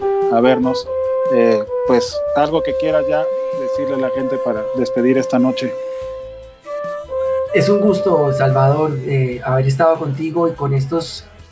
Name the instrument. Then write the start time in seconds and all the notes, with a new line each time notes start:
horn
0.00 G4
0.42 A4
0.63 B4
0.86 C5
1.67 B4
2.12 D5
2.53 C5
6.65 D5
7.09 C5
7.49 D5